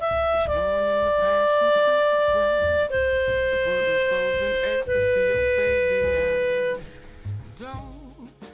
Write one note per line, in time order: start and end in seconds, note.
0.00 0.47 E5
0.47 2.89 D5
2.89 4.83 C5
4.86 6.80 B4